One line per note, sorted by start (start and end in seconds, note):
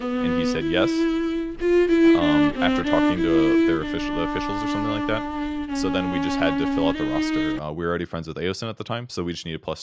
0.00 0.61 B3
0.61 1.56 E4
1.60 1.88 F4
1.88 2.20 E4
2.20 2.51 D4
2.55 2.84 C4
2.84 3.16 D4
3.16 3.80 E4
3.80 5.68 D4
5.68 6.94 C#4
6.94 7.57 D#4